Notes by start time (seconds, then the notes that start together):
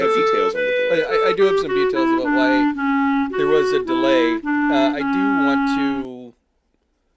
0.00 A4
0.54 B4
1.09 A4
1.37 G4
1.66 F#4
1.93 E4
2.21 D4
2.74 C#4
3.30 F#4
3.84 E4
4.42 D4
4.96 C#4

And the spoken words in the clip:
have details on the delay? I, I do have some details about why there was a delay. Uh, I do want to